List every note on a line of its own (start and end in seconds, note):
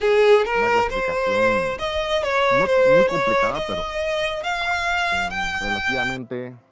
0.00 0.45 G#4
0.45 0.89 A#4
0.89 1.78 C5
1.78 2.23 D#5
2.23 2.66 C#5
2.66 3.08 C5
3.08 3.52 C#5
3.55 4.43 D#5
4.43 5.29 F5
5.29 6.18 G5